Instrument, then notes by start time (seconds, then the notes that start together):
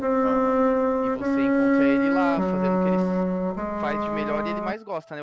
bassoon
0.00 C4
1.19 C#4
2.37 F#3
3.55 G#3